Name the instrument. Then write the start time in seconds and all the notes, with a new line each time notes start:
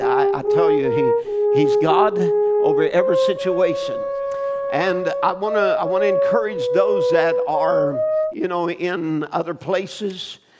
horn
0.00 G4
0.43 G#4
0.82 A#4
1.25 G#4
1.86 G4
2.07 G#4
2.94 C5
3.34 C#5
5.43 D#5
5.82 C#5
6.47 B4
7.50 C#5
7.91 D#5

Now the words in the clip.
I, I tell you, he, He's God over every situation. And I want to I wanna encourage those that are, you know, in other places